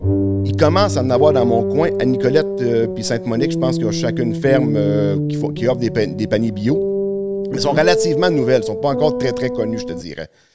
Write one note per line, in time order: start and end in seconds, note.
0.01 1.11 G2
1.11 2.78 G3
2.80 3.32 F#3
3.32 4.43 E3
4.44 5.55 D3
5.55 6.66 F#3
6.68 7.78 G3
7.78 8.89 A3
8.90 10.02 B3